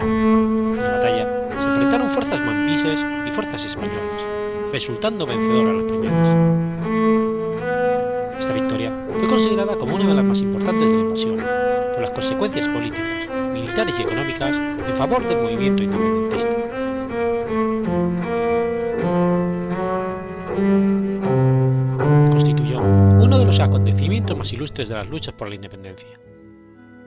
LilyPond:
\new Staff \with { instrumentName = "double bass" } { \time 4/4 \tempo 4 = 79 a4 b4 cis'4 d'4~ | d'4 gis2 a4 | e4 a4 b4 c'4 | a4 g4 a4 b4 |
c'8 d'8 e'8 c'8 f'8 e'8 d'8 c'8 | ais8 g8 a8 ais8 c'8 ais8 a8 f8 | ais4 f4 fis4 g4 | c4 d4 g,2 | }